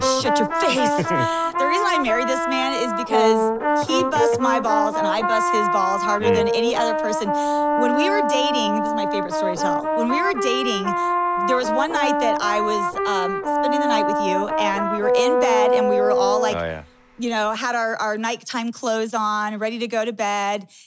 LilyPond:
\new Staff \with { instrumentName = "trombone" } { \time 4/4 \tempo 4 = 116 c'8 d'8 e'8 d'8 e'4 f'4 | e'2 a4 d'8 c'8 | ais8 c'8 d'8 dis'8 f'2 | ais4 dis'4 d'2~ |
d'2 dis'8 d'8 dis'8 f'8 | g'4 f'4. dis'8 d'4 | f'4 g'4 d'2 | dis'8 e'8 b2. | }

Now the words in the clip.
Shut your face. the reason I married this man is because he busts my balls and I bust his balls harder mm. than any other person. When we were dating, this is my favorite story to tell. When we were dating, there was one night that I was um, spending the night with you, and we were in bed, and we were all like, oh, yeah. you know, had our, our nighttime clothes on, ready to go to bed,